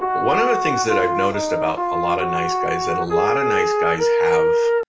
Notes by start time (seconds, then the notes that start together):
0.00 F#4
0.88 F4
1.32 D#4
1.76 F4
2.19 F#4
3.09 G#4
3.97 A#4